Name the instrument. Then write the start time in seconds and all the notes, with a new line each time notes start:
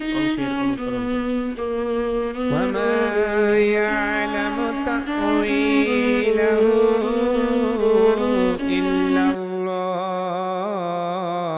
viola
0.00 D#4
0.37 C#4
0.77 B3
1.57 A#3
2.34 B3
2.74 A#3
3.12 G#3
3.88 C#4
5.06 D4
5.47 C#4
5.85 B3
6.23 A3
7.01 B3
7.79 A3
8.17 B3
8.59 C#4